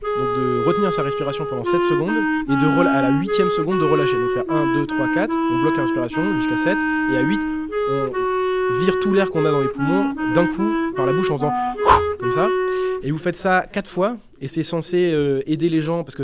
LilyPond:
\new Staff \with { instrumentName = "clarinet" } { \time 4/4 \tempo 4 = 148 gis'1 | f'4 dis'4 cis'2 | gis'4 fis'2 e'4 | dis'4 e'2 dis'4~ |
dis'2. gis'4 | fis'2. gis'4 | cis'4 dis'4 e'4 fis'4 | b4 gis'4 fis'2 | }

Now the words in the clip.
donc de retenir sa respiration pendant 7 secondes, et de à la huitième seconde de relâcher. Donc faire 1, 2, 3, 4, on bloque la respiration jusqu'à 7, et à 8, on vire tout l'air qu'on a dans les poumons d'un coup par la bouche en faisant comme ça. Et vous faites ça quatre fois, et c'est censé euh, aider les gens parce que